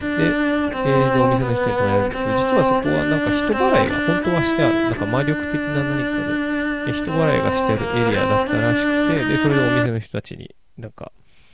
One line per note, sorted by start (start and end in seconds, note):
0.00 0.71 D4
0.73 1.40 C4
1.40 2.11 B3
2.13 2.83 C4
2.83 3.52 D4
3.52 3.87 C4
3.89 4.22 D4
4.22 4.93 E4
4.95 7.07 D4
7.07 7.77 C4
7.77 8.12 A#3
8.14 8.46 C4
8.46 9.17 D4
9.19 9.51 D#4
9.51 9.86 D4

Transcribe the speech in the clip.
で、えー、で、お店の人に止められるんですけど、実はそこはなんか人払いが本当はしてある。なんか魔力的な何かで、えー、人払いがしてあるエリアだったらしくて、で、それでお店の人たちになんか